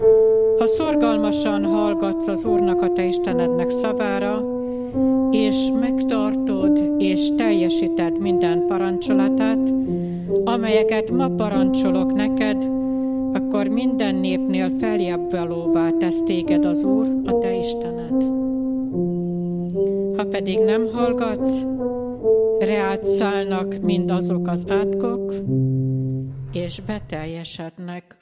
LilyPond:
\new Staff \with { instrumentName = "tuba" } { \time 4/4 \tempo 4 = 73 a4 d'4 e'4 f'4 | b2 c'2 | d'4 e'4 f'4 c'4 | f8 g8 a8 f8 c'2~ |
c'2 f'4 e'4 | d'8 c'8 ais4 c'4 f4 | g4 a8 b8 c'8 b8 a4 | g4 f4 g4 c4 | }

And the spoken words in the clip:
ha szorgalmasan hallgatsz az Úrnak a te Istenednek szavára, és megtartod és teljesíted minden parancsolatát, amelyeket ma parancsolok neked, akkor minden népnél feljebb valóvá tesz téged az Úr, a te Istened. Ha pedig nem hallgatsz, reát szállnak mind azok az átkok, és beteljesednek